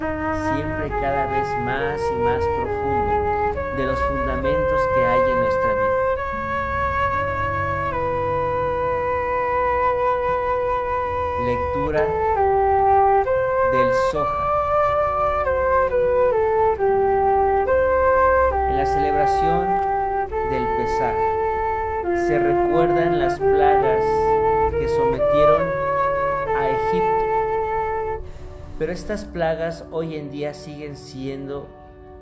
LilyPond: \new Staff \with { instrumentName = "flute" } { \time 4/4 \tempo 4 = 68 dis'4 gis'4 ais'4 gis'4 | cis''4 c''2 cis''4~ | cis''4 b'2.~ | b'4. a'8 g'4 c''4 |
d''4. c''8 b'8 a'8 g'4 | c''4 g'2 a'4~ | a'4 f'4. g'8 a'4 | ais'8 d''8 cis''4 a'2 | }